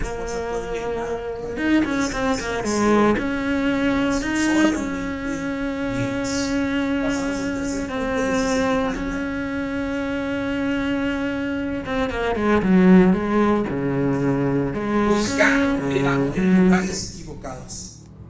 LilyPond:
\new Staff \with { instrumentName = "cello" } { \time 4/4 \tempo 4 = 114 ais2. dis'8 cis'8 | c'8 ais8 gis4 cis'2 | dis'4 cis'2.~ | cis'2. c'4~ |
c'4 cis'2.~ | cis'2~ cis'8 c'8 ais8 gis8 | fis4 gis4 cis2 | gis4 cis'4 cis4 fis4 | }